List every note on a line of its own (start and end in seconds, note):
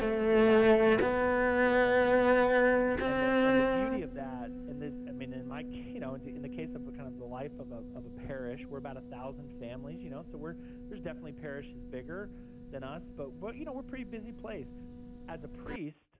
0.00 0.98 A3
1.01 2.97 B3
3.00 3.96 C4
3.96 15.76 B3